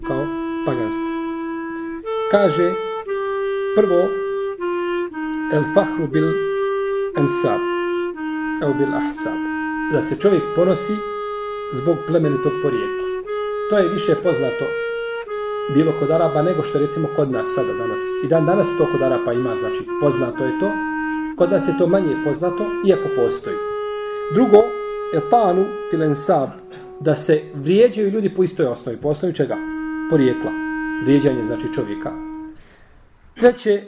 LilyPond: \new Staff \with { instrumentName = "clarinet" } { \time 4/4 \tempo 4 = 59 e'2 a'4 g'4~ | g'8 f'8 dis'4 g'4 f'4 | dis'8 d'8 dis'4 gis'2 | fis'4 gis'4 ais'4 gis'4~ |
gis'4 fis'4 f'4 fis'8 f'8 | dis'4 cis'8 dis'8 f'8 g'8 gis'4~ | gis'2 fis'2~ | fis'4 dis'2. | }